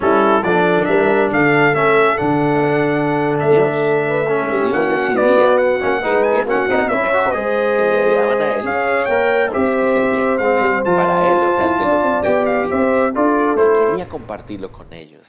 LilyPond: <<
  \new Staff \with { instrumentName = "trumpet" } { \time 4/4 \tempo 4 = 137 a'4 d''4 e''4 f''4 | e''4 fis''2~ fis''8. e''16~ | e''2~ e''8. fis''4 d''16~ | d''8. fis''4. gis''8 fis''4 e''16~ |
e''8. dis''2. f''16~ | f''8. g''4 e''2 f''16~ | f''8. a''2.~ a''16 | g''8 f''8 e''4 d''4 c''4 | }
  \new Staff \with { instrumentName = "horn" } { \time 4/4 e'4 a'4 ais'4 a'4~ | a'1~ | a'4~ a'16 b'8 a'8 g'8 fis'4~ fis'16~ | fis'4.~ fis'16 b'4 fis'4 cis''16~ |
cis''8. c''2. cis''16~ | cis''4.~ cis''16 c''2~ c''16~ | c''2. d''4~ | d''4 c''4 a'2 | }
  \new Staff \with { instrumentName = "trombone" } { \time 4/4 cis'4 d'2. | cis'4 d'2.~ | d'4.~ d'16 cis'2 b16~ | b4~ b16 cis'8 dis'4 cis'8 dis'8 e'16~ |
e'16 fis'8 gis'2.~ gis'16~ | gis'8. ais'4 g'2 c'16~ | c'8. f'2.~ f'16 | g'2 f'4 e'4 | }
  \new Staff \with { instrumentName = "tuba" } { \time 4/4 g4 f4 g4 d4 | a4 d2~ d8. a16~ | a2~ a8. ais4 b16~ | b4~ b16 ais8 gis4 ais8 c'8 cis'16~ |
cis'8. gis2. cis'16~ | cis'8. ais4 c'2 gis16~ | gis16 g8 f4 f'8. e'8 d'8 c'8 | b4 c'4 d'4 a4 | }
>>